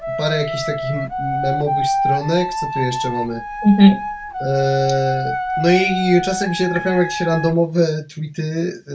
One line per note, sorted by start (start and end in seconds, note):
0.00 1.07 E5
1.08 1.62 F#5
1.66 2.19 G5
2.19 3.26 A5
3.27 4.31 G#5
4.31 6.43 F#5
6.43 7.50 G#5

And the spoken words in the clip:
parę jakichś takich memowych stronek, co tu jeszcze mamy? Mhm. E, no i czasem się trafiają jakieś randomowe tweety,